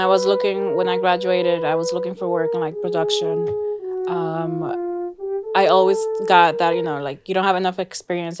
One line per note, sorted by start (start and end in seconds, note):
0.00 0.53 B4
0.53 1.07 A#4
1.08 2.16 B4
2.17 2.71 A#4
2.71 3.78 G#4
3.78 4.32 F#4
4.32 5.14 F4
5.18 5.43 G4
5.43 6.49 A4
6.49 7.03 A#4